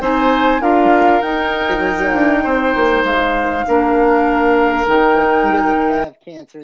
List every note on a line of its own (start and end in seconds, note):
0.00 0.60 C4
0.00 0.60 D#4
0.00 0.61 C5
0.00 0.62 G#5
0.60 1.21 D4
0.60 1.21 F4
0.60 2.43 A#4
0.60 1.21 F5
1.21 2.13 D#4
1.21 3.66 D#4
1.21 3.03 G5
2.13 2.43 D4
2.43 2.75 C4
2.43 3.64 C5
2.75 3.04 A#3
3.04 3.64 G#3
3.04 4.86 F5
3.66 4.87 A#3
3.66 4.85 D4
3.66 6.04 A#4
4.85 6.04 D#3
4.85 6.04 D#4
4.85 6.04 G5